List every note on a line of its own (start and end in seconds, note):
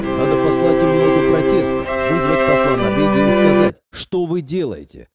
0.00 1.85 C3
0.00 1.85 E4
0.00 1.84 G4
0.00 1.86 C5
1.84 2.77 C4
1.84 3.24 G4
1.84 2.77 C5
1.84 2.77 E5
2.77 3.70 G3
2.77 3.70 B4
2.77 3.70 D5
3.24 3.70 F4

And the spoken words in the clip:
Надо послать им ноту протеста, вызвать посла Норвегии и сказать, что вы делаете.